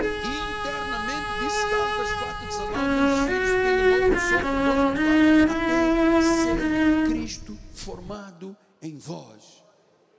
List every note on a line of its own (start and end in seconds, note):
0.00 2.75 G#4
2.75 3.27 C#4
3.27 4.10 F#4
4.14 4.41 F4
4.42 4.96 C#4
4.96 5.47 D#4
5.47 6.57 E4
6.59 7.14 D#4